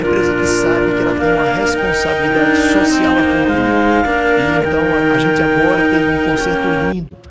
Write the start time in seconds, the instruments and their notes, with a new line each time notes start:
0.00 cello A#2 D4, clarinet F4 A#4
1.16 cello A#3, clarinet A#4 F5
1.73 cello D#4, clarinet G5
2.34 cello D4
2.89 cello C4, clarinet C5
3.19 cello A#3
3.47 cello G#3, clarinet F5
4.04 cello A#3 D4, clarinet A#4
4.63 cello D#3 D#4, clarinet G5
5.78 cello D#4
6.39 cello A#3 C#4